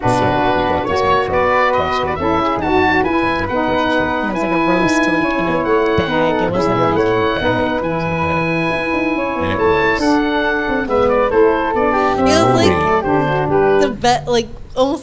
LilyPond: <<
  \new Staff \with { instrumentName = "oboe" } { \time 4/4 \tempo 4 = 138 b'2 cis''4 d''4 | dis''8. d''16 e''4 a''4 gis''4 | fis''2 gis''2~ | gis''4 fis''2 e''4 |
fis''2 gis''2~ | gis''2 a''4 fis''4~ | fis''4 e''8 d''8 c''4 d''4 | e''4 d''4 c''4 b'4 | }
  \new Staff \with { instrumentName = "flute" } { \time 4/4 fis'2 cis''4 b'4~ | b'4 a'8 gis'8 fis'4 b'4~ | b'1 | cis''2 b'8 a'8 gis'4 |
cis''4 b'2.~ | b'4 cis''2 a'4~ | a'4 b'4 a'4. g'8~ | g'4 a'4 g'8 fis'8 g'4 | }
  \new Staff \with { instrumentName = "saxophone" } { \time 4/4 d'2 fis'2~ | fis'4 e'4 fis'4 e'4 | dis'2 e'2~ | e'2 dis'4 e'4~ |
e'4 dis'4 e'2~ | e'2. d'4~ | d'4 b4 e'4 d'4 | c'4. a8 d'2 | }
  \new Staff \with { instrumentName = "tuba" } { \time 4/4 b,4 b4 ais4 b4~ | b4 cis'4 dis'4 e'4 | b2 e'4 dis'4 | cis'8 b8 a4 b4 cis'8 b8 |
a4 b4 e2 | e'8 dis'8 cis'8 b8 a4 d'4~ | d'8 c'8 gis4 a4 b4 | c'4 fis4 d4 g4 | }
>>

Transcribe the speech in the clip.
So we got this meat from Costco when we went to pick up my mom from the grocery store. Yeah, it was like a roast, like in a bag. It, wasn't yeah, like it was in a bag. It was in a bag, yeah. and it was. Oh my god! It was like- the best, like almost